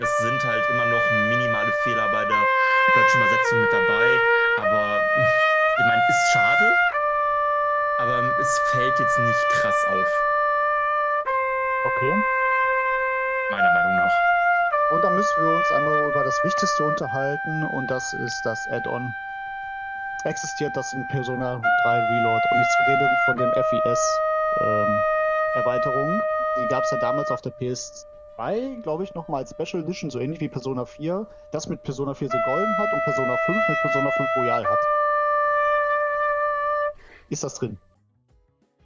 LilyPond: \new Staff \with { instrumentName = "trumpet" } { \time 4/4 \tempo 4 = 52 d''2 c''4 ais'4 | dis''4 f''4 d''2~ | d''4.~ d''16 c''2 f''16~ | f''8. d''2 g''4~ g''16~ |
g''2~ g''8. f''4~ f''16~ | f''16 dis''2.~ dis''8 d''16~ | d''1 | e''2 d''2 | }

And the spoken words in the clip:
Es sind halt immer noch minimale Fehler bei der deutschen Übersetzung mit dabei, aber Ich meine, ist schade, aber es fällt jetzt nicht krass auf. Okay. Meiner Meinung nach. Und dann müssen wir uns einmal über das Wichtigste unterhalten und das ist das Add-on. Existiert das in Persona 3 Reload und ich rede von dem FES ähm, Erweiterung. Die gab es ja damals auf der PS2, glaube ich, nochmal als Special Edition, so ähnlich wie Persona 4. Das mit Persona 4 so golden hat und Persona 5 mit Persona 5 Royal hat. Ist das drin?